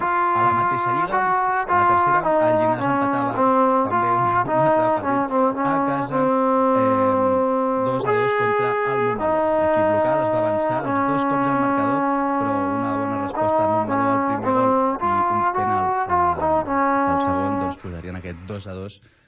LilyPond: \new Staff \with { instrumentName = "trombone" } { \time 4/4 \tempo 4 = 108 f'2 fis'4 f'4 | dis'4 cis'4 c'4 f'4 | dis'4 cis'8 c'8 cis'4 c'4~ | c'2~ c'8 gis'4.~ |
gis'8 dis'2. cis'8~ | cis'1 | dis'4 cis'4 c'4 f'4 | fis'4 f'8 dis'8 cis'2 | }